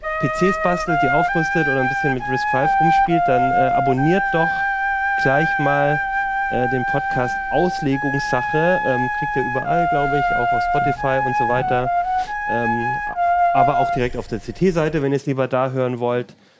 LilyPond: \new Staff \with { instrumentName = "flute" } { \time 4/4 \tempo 4 = 137 dis''2 f''4 g''4~ | g''4 gis''4 g''4 f''4~ | f''4 g''2.~ | g''1~ |
g''2 gis''2~ | gis''2 f''2~ | f''4 gis''4. fis''8 f''8 fis''8 | gis''2 f''2 | }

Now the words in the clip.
PCs bastelt, die aufrüstet oder ein bisschen mit Risk 5 rumspielt, dann äh, abonniert doch gleich mal äh, den Podcast Auslegungssache. Ähm, kriegt ihr überall, glaube ich, auch auf Spotify und so weiter. Ähm, aber auch direkt auf der CT-Seite, wenn ihr es lieber da hören wollt.